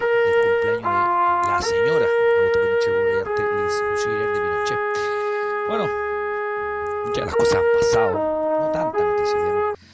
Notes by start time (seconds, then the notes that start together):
0.00 A#4
0.83 F4
1.62 A#4
3.24 G#4
7.32 A#4
8.13 D#4
8.93 G#4